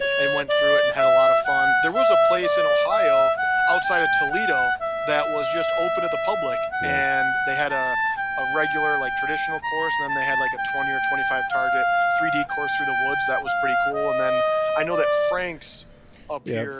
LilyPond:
\new Staff \with { instrumentName = "clarinet" } { \time 4/4 \tempo 4 = 125 cis''4 d''4 e''4 fis''4 | e''4 d''4 e''4 fis''4 | g''4 fis''4 e''2~ | e''2 fis''2 |
a''4 g''2. | ais''4 a''4 g''2 | f''2 g''2 | f''4 dis''2 d''4 | }